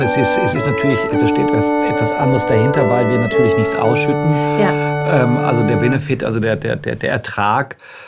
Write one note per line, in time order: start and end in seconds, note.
0.00 0.55 B3
0.00 0.53 D4
0.00 0.56 B4
0.00 0.55 G5
0.53 1.09 C#4
0.53 1.07 E4
0.53 2.20 A4
0.53 1.09 E5
1.09 1.91 D4
1.09 3.29 D4
1.09 2.73 F#5
1.91 2.18 C#4
2.20 2.47 B3
2.20 3.29 B4
2.48 2.73 A3
2.73 3.28 G3
2.73 3.82 E5
3.29 3.82 A3
3.29 3.83 C#4
3.29 6.04 A4
3.82 6.00 D3
3.82 6.01 D4
3.82 6.01 F#5